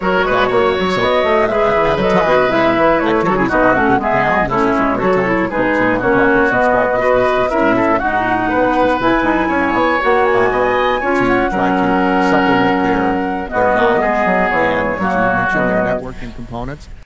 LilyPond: <<
  \new Staff \with { instrumentName = "flute" } { \time 4/4 \tempo 4 = 120 cis''2 dis''4 e''4 | dis''4 e''4 cis''4 dis''8 fis''8 | e''8 dis''8 cis''2 b'4 | cis''4 dis''2 e''4 |
fis''2 gis''2 | fis''8 gis''2 fis''4.~ | fis''2. dis''4~ | dis''4 cis''2 dis''4 | }
  \new Staff \with { instrumentName = "oboe" } { \time 4/4 ais'8 b'8 cis''2 b'4~ | b'2~ b'8 a'16 gis'16 fis'4 | gis'4 e'4 a'4 gis'4 | fis'2 b'4 ais'8 a'8 |
fis'4 b'2 cis''4~ | cis''4 dis''4 cis''4 ais'4~ | ais'2. fis'4 | gis'2 fis'2 | }
  \new Staff \with { instrumentName = "clarinet" } { \time 4/4 fis'2. gis'4 | a'8 fis'8 e'4. fis'16 e'16 dis'8 cis'8 | b4 cis'4 fis'8 e'8 dis'4 | cis'4 b4 fis'4 e'4 |
dis'2 e'2 | fis'2 f'4 cis'4~ | cis'2. b4~ | b2 ais4 fis4 | }
  \new Staff \with { instrumentName = "bassoon" } { \time 4/4 fis8 gis8 ais8 fis8 b8 a8 gis8 e8 | fis8 b8 gis8 e8 a8 fis8 b8 a8 | gis4 a8 gis8 fis4 gis4 | ais4 b2 cis'4 |
dis'4 b4 e'8 dis'8 cis'8 b8 | ais4 b4 cis'4 fis4~ | fis2. b8 ais8 | gis8 fis8 e4 fis4 b,4 | }
>>